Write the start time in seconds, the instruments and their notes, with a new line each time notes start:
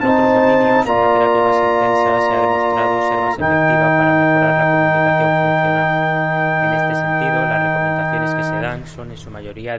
0.00 tuba C4, trombone D#4, horn C5, trumpet A5
0.84 tuba A#3, trombone F4, horn D5, trumpet A#5
3.38 tuba D#3, trombone D#4, horn A#4, trumpet G5